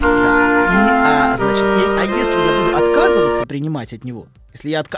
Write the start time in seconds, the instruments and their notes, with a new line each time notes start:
0.00 bassoon A#3, clarinet D4, oboe F4, flute A#4
0.68 bassoon A3, clarinet C4, flute F5
1.37 bassoon G3, clarinet G4, oboe A#4, flute D#5
2.07 bassoon A3, clarinet F4, oboe C5
2.75 bassoon A#3, oboe A#4, flute D5